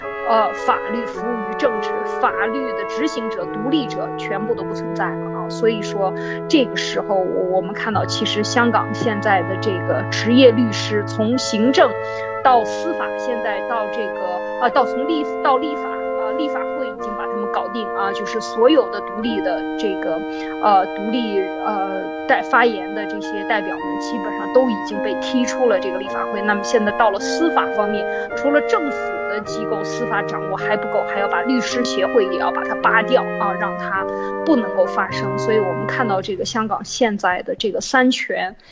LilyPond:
<<
  \new Staff \with { instrumentName = "trumpet" } { \time 4/4 \tempo 4 = 53 e''4 d''4 cis''4 b'4~ | b'2. a'4~ | a'2 e''4 gis''4~ | gis''8 a''8 f''2 d''4~ |
d''4 g''2.~ | g''8 gis''8 ais''4 gis''2 | g''4 f''4 dis''4 f''4 | dis''8 d''8 dis''4 d''4 c''4 | }
  \new Staff \with { instrumentName = "horn" } { \time 4/4 cis''8 b'8 a'4 cis''8 a'4.~ | a'4 gis'2 e'4~ | e'2 cis''4 c''4~ | c''2. ais'4~ |
ais'1~ | ais'2 c''4 d''4 | dis''4 d''4 ais'4 c''4~ | c''2 b'4 g'4 | }
  \new Staff \with { instrumentName = "trombone" } { \time 4/4 gis'4 fis'4 e'4 fis'4 | e'2. cis'4~ | cis'2 a'4 dis'4~ | dis'4 c'2 f'4~ |
f'4 dis'2.~ | dis'4 f'4 dis'4 f'4 | ais4 ais'8 gis'8 g'4 gis'4 | g'4 gis'8 f'8 d'8 dis'16 f'16 dis'4 | }
  \new Staff \with { instrumentName = "tuba" } { \time 4/4 cis'4 fis8 gis8 a4 dis4 | e2. a,4~ | a,2 a4 gis4~ | gis4 a2 ais4~ |
ais4 dis'2.~ | dis'4 d'4 c'4 ais4 | c'8 gis8 ais4 dis4 gis8 ais8 | c'4 f4 g4 c4 | }
>>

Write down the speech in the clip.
呃，法律服务于政治，法律的执行者、独立者全部都不存在了啊！所以说，这个时候我我们看到，其实香港现在的这个职业律师从行政。到司法，现在到这个呃，到从立到立法呃，立法会已经把他们搞定啊，就是所有的独立的这个呃独立呃代发言的这些代表们，基本上都已经被踢出了这个立法会。那么现在到了司法方面，除了政府的机构司法掌握还不够，还要把律师协会也要把它扒掉啊，让它不能够发生。所以我们看到这个香港现在的这个三权。